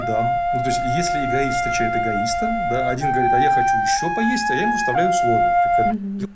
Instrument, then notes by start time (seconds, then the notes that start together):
flute
0.00 F5
3.00 G5
3.96 G#5
4.94 F5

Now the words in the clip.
дам. Ну, то есть, если эгоист встречает эгоиста, да, один говорит, а я хочу еще поесть, а я ему вставляю условие. Угу.